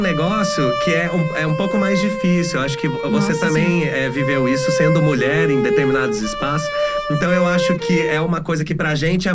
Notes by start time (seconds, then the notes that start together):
0.00 D5
1.04 C5
2.61 A#4
4.15 C5
5.16 G#4
6.22 D5
7.26 C5
7.78 A#4